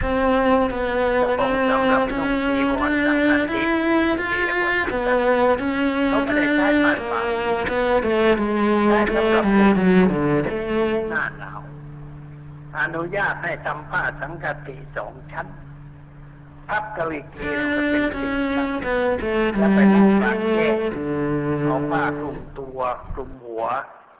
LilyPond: \new Staff \with { instrumentName = "cello" } { \time 4/4 \tempo 4 = 86 c'4 b4 c'4 cis'4 | d'4 e'4 f'4 b4 | cis'4 d'4 ais4 b8 a8 | gis4 a8 g8 fis8 d8 a4 |
d1~ | d1~ | d4 d'4 cis'4 b8 a8 | g4 a4 d2 | }